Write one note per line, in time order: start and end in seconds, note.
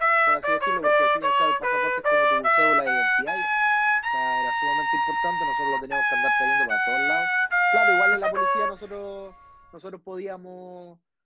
0.00 0.41 E5
0.43 0.60 D5
0.60 0.81 C#5
0.83 1.21 D5
1.21 1.62 C#5
1.62 2.03 B4
2.04 2.43 D5
2.43 2.84 E5
2.85 3.25 F#5
3.26 4.02 G#5
4.02 5.85 A#5
5.90 6.69 G#5
6.69 7.50 F#5
7.50 8.21 F5
8.22 8.32 D#5
8.35 8.75 C#5